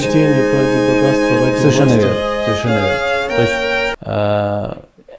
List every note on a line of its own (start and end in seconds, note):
0.00 2.65 G#3
0.00 1.98 D#4
0.00 2.64 C5
0.00 1.99 G#5
1.98 3.29 G#4
1.98 2.66 D#5
2.65 3.29 C#4
2.65 3.95 C#5
2.65 3.28 F5
3.28 3.95 A#3
3.28 3.95 A#4
3.28 3.94 G5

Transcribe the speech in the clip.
прич- денег, ради богатства, ради Совершенно власти. верно. Совершенно верно. То есть э,